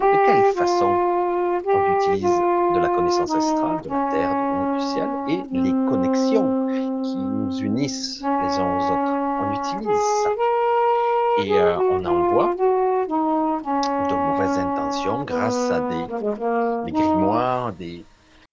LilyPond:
\new Staff \with { instrumentName = "saxophone" } { \time 4/4 \tempo 4 = 110 g'4 f'2 g'4 | f'2 dis'4 cis'4~ | cis'2 c'2~ | c'2. cis'4~ |
cis'2 gis'4 ais'4~ | ais'4 gis'8 fis'8 f'4 fis'4 | dis'4 cis'2. | b4. ais16 gis16 ais4 dis'4 | }